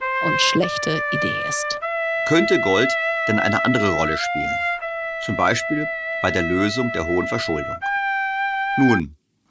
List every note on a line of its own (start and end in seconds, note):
0.01 0.61 C5
0.62 1.81 D5
1.81 4.19 E5
4.19 4.79 F5
4.80 7.80 E5
7.81 9.00 G5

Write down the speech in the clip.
und schlechte Idee ist. Könnte Gold denn eine andere Rolle spielen? Zum Beispiel bei der Lösung der hohen Verschuldung. Nun,